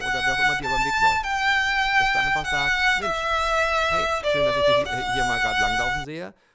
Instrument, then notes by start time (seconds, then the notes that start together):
violin
0.00 F#5
0.63 A5
1.23 G5
2.44 F#5
3.01 E5
4.23 D5
4.85 F#5